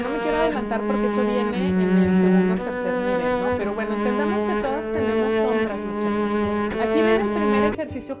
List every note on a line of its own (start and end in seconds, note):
0.00 0.52 A#3
0.53 1.53 G#3
1.53 2.57 F#3
2.57 3.61 B3
3.61 4.64 G#3
4.65 5.67 A3
5.67 6.71 G#3
6.72 7.20 A3
7.20 7.72 G#3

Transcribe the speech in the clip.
no me quiero adelantar porque eso viene en el segundo o tercer nivel, ¿no? Pero bueno, entendamos que todas tenemos sombras, muchachas. Aquí viene el primer ejercicio